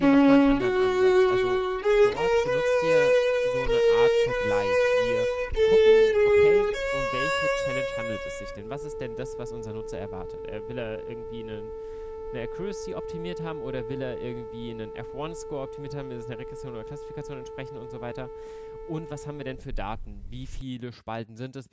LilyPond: \new Staff \with { instrumentName = "violin" } { \time 4/4 \tempo 4 = 98 cis'4 fis'2 gis'8 ais'8 | b'2 ais'4 b'4~ | b'4 a'4 gis'4 cis''4~ | cis''2 a'2~ |
a'1~ | a'1~ | a'1~ | a'1 | }